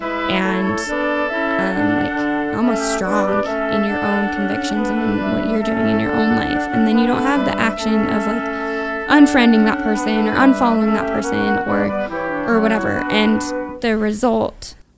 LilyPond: <<
  \new Staff \with { instrumentName = "flute" } { \time 4/4 \tempo 4 = 139 e''4 cis''4 d''4 e''4 | fis''2 e''4 d''4 | e''4 fis''2. | e''2 fis''2~ |
fis''4 e''2.~ | e''4 fis''2. | e''2 fis''4 d''4 | cis''2 b'2 | }
  \new Staff \with { instrumentName = "oboe" } { \time 4/4 b'4 a'2.~ | a'2~ a'8 g'8 fis'8 d'8 | a'2. b'4~ | b'4 a'2. |
b'2 a'2~ | a'2. b'4~ | b'4 a'8 g'8 fis'4. b'8 | g'4 fis'2. | }
  \new Staff \with { instrumentName = "clarinet" } { \time 4/4 e'2 d'4 e'4 | d'2 cis'4 d'8 g'8 | cis'4 d'2.~ | d'4 cis'4 d'2~ |
d'2 cis'2~ | cis'4 d'2.~ | d'4 cis'2 d'8 b8 | e'8 d'8 cis'8 e'8 d'2 | }
  \new Staff \with { instrumentName = "bassoon" } { \time 4/4 gis4 a4 b4 cis'4 | d'4 d4 a4 b4 | a4 d'4 cis'4 b8 a8 | g4 a4 d4 d'8 cis'8 |
b8 a8 g4 a2~ | a4 d'4 cis'4 b8 a8 | g4 a4 ais4 b8 g8 | e4 fis4 b2 | }
>>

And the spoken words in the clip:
and um, like almost strong in your own convictions and in what you're doing in your own life. And then you don't have the action of like unfriending that person or unfollowing that person or or whatever. And the result